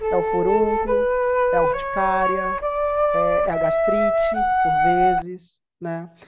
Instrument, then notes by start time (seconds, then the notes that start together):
flute
0.00 A4
0.86 B4
1.73 C#5
2.60 D5
3.48 E5
4.34 F#5